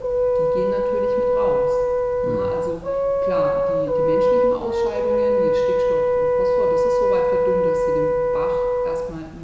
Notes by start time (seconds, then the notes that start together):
0.00 B4
2.82 C#5
3.87 B4
4.60 A#4
4.92 B4